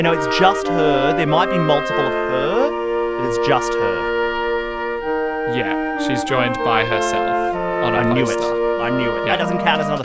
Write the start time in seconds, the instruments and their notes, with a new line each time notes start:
0.00 bassoon D#4, clarinet G4, oboe A#4, flute D#5
0.62 bassoon D4, oboe B4, flute F5
1.25 bassoon C4, oboe C5, flute D#5
1.88 bassoon A3, clarinet F4
2.49 bassoon A#3, oboe A#4, flute D5
5.00 bassoon D#3, clarinet D#4, flute G5
5.64 bassoon D#4
5.94 bassoon D4
6.27 bassoon C4, oboe C5
6.57 bassoon A#3
6.86 bassoon A3, clarinet F4, flute F5
7.51 bassoon F3, oboe A4, flute D#5
8.13 bassoon A#3, oboe A#4, flute D5
8.76 bassoon G#3
9.37 bassoon G3, clarinet A#3, flute D#5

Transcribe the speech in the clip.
no, it's just her. There might be multiple of her, but it's just her. yeah, she's joined by herself on a I poster. knew it. I knew it. Yeah. That doesn't count as another